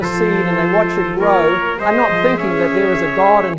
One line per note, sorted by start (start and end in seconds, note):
0.00 1.18 F3
0.00 1.76 F4
0.00 1.19 A4
0.00 1.18 C5
1.18 1.77 A#3
1.18 1.78 A#4
1.18 1.79 C#5
1.76 2.08 G#3
1.76 3.54 G#4
1.76 2.38 C5
1.76 2.37 D#5
2.08 2.36 F3
2.36 3.54 C#4
2.36 3.54 C#5
2.36 3.54 E5